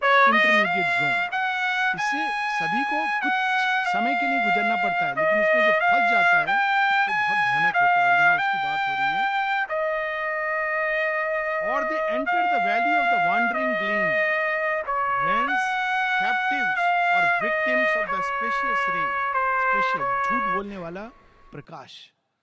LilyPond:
\new Staff \with { instrumentName = "trumpet" } { \time 4/4 \tempo 4 = 93 cis''8 dis''8 f''4 fis''4 gis''4~ | gis''4 fis''4 f''2 | dis''4 f''4 g''4 gis''4 | f''4 g''2 dis''4~ |
dis''2. f''4~ | f''4 dis''2 cis''4 | fis''2 f''4 dis''4 | cis''2 c''4 cis''4 | }